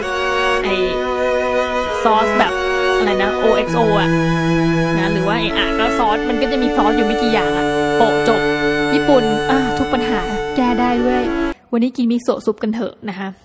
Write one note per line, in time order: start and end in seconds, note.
0.00 0.62 A#3
0.00 1.82 F#4
0.00 0.62 C#5
0.00 0.62 F#5
0.64 1.85 B3
0.64 2.45 B4
0.64 2.16 D#5
1.85 2.12 A#3
1.85 2.45 G#4
2.12 2.42 G#3
2.12 2.46 E5
2.45 3.05 A#3
2.45 3.65 F#4
2.45 3.05 C#5
2.45 3.06 F#5
3.05 3.67 B3
3.05 5.47 B4
3.05 3.66 D#5
3.65 5.47 E3
3.65 6.06 E4
3.65 5.48 G#5
5.47 6.07 C#4
5.47 11.52 A4
5.47 6.05 E5
6.05 10.61 D4
6.05 7.27 D4
6.05 11.51 F#5
7.27 10.90 D3
10.66 10.93 E4
10.93 11.25 D4
10.93 11.23 F#4
11.23 11.52 C#4
11.23 11.52 E4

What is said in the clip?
ไอซอสแบบ อะไรนะ OXO อะ นะหรือว่าไออะก็ซอสมันก็จะมีซอสอยู่ไม่กี่อย่างอะโปะจบญี่ปุ่นอะทุกปัญหาแก้ได้ด้วยวันนี้กินมิโซะซุปกันเถอะนะคะ